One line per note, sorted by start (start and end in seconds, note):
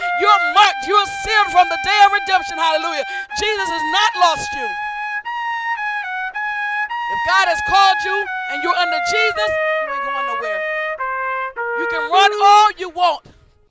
0.00 0.53 F5
0.53 3.28 G5
3.29 3.56 G#5
3.57 4.12 A#5
4.12 5.22 G#5
5.24 5.76 A#5
5.76 6.03 G#5
6.03 6.31 F#5
6.33 6.88 G#5
6.89 7.43 A#5
7.43 8.25 G#5
8.25 8.80 F#5
8.81 9.34 F5
9.34 9.87 D#5
9.87 10.42 C#5
10.42 10.97 D#5
10.98 11.53 C5
11.56 12.11 A#4
12.13 12.68 G#4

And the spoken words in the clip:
You're marked. You're sealed from the day of redemption. Hallelujah. Jesus has not lost you. If God has called you and you're under Jesus, you ain't going nowhere. You can run all you want.